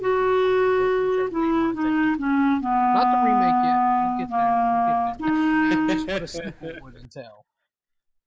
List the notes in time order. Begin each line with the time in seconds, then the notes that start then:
0.00 F#4
1.30 E4
1.73 D#4
2.17 C#4
2.61 B3
4.28 A#3
5.19 D#4